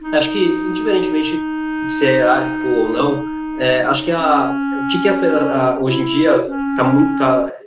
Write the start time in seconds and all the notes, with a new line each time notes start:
0.00 D#4
4.17 C#4
5.85 E4
6.46 C#4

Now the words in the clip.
Acho que, indiferentemente de ser árico ou não, é, acho que a, o que, que a, a, hoje em dia está muito, tá,